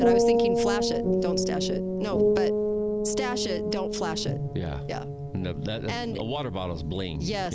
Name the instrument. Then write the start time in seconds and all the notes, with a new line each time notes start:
tuba
0.00 A#3
1.03 F#3
2.13 G#3
4.27 C#3